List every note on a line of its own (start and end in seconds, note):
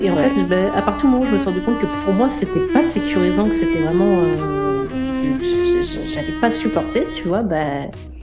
0.02 0.48 C#4
0.48 1.21 D4
1.21 1.45 C#4
1.47 2.44 D4
2.45 2.68 F#4
2.68 2.93 E4
2.94 3.43 D4
3.45 3.89 E4
3.89 4.38 F4
4.38 4.87 G4
4.90 5.38 C4
5.39 5.86 F4
5.86 7.31 D#4